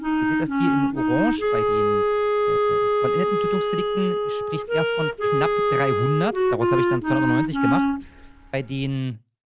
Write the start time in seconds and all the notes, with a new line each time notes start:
0.00 D#4
0.46 C#4
0.93 D#4
1.38 G#4
4.67 A#4
5.18 G#4
6.32 F#4
6.57 F4
7.00 D#4
7.51 C#4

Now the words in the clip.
ihr seht das hier in Orange bei den vollendeten Tötungsdelikten spricht er von knapp 300. Daraus habe ich dann 290 gemacht. Bei den,